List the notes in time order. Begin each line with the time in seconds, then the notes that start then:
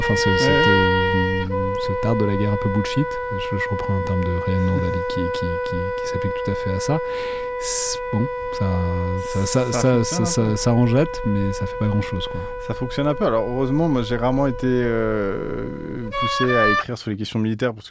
0.00 A#4
1.49 B4
16.11 C#5
16.47 D5